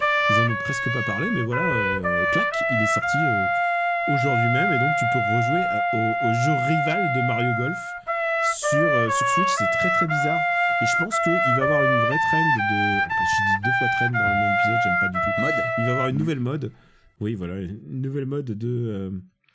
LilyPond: \new Staff \with { instrumentName = "trumpet" } { \time 4/4 \tempo 4 = 119 d''4 cis''2 b'4 | d''4 e''4 f''2~ | f''1~ | f''1 |
e''4 d''4 cis''4 e''4 | f''2 e''4 d''4 | a''4 g''4 a''4 g''4 | f''2 e''2 | }